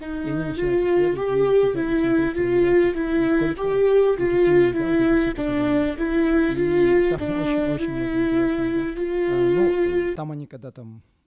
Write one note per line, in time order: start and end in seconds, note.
0.00 0.57 D#4
0.57 1.17 F4
1.17 1.75 G4
1.75 2.35 E4
2.35 2.94 F4
2.94 3.54 E4
3.57 4.17 G4
4.17 4.73 F4
4.73 5.33 E4
5.37 5.97 D4
5.97 6.56 E4
6.56 7.16 F4
7.19 7.78 D4
7.78 8.96 E4
8.96 10.16 F4